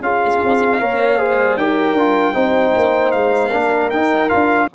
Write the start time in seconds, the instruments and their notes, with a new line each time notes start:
0.00 tuba C#4, trombone F4, horn G#4, trumpet F5
0.43 tuba C4
0.79 tuba A#3, trombone A#4, horn C#5
1.18 trombone G#4, horn C5
1.56 tuba D#4, trombone G4, horn A#4, trumpet G5
1.93 tuba D4, trombone F4
2.33 tuba C4, trombone D#4, horn C5
2.75 tuba A#3
3.11 tuba G#3, trumpet F5
3.50 tuba A#3, trombone D4, horn A#4
3.90 tuba D#4, trombone D#4, trumpet G5
4.29 tuba D4, trombone F4, trumpet F5